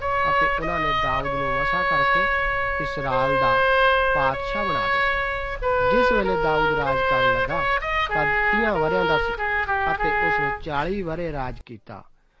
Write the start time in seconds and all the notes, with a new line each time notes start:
0.00 C#5
0.61 D#5
1.23 C#5
3.10 C5
4.32 C#5
5.61 B4
6.24 A#4
6.85 C5
7.49 C#5
7.81 D#5
8.09 G#4
8.74 A#4
9.38 G#4
9.66 G4
9.98 G#4